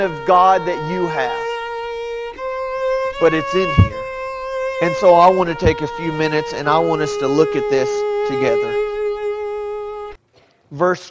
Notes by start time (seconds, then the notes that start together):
0.00 A#4
2.36 C5
3.13 C#5
3.90 C5
5.47 A#4
6.62 G#4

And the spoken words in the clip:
of God that you have. But it's in here. And so I want to take a few minutes and I want us to look at this together. Verse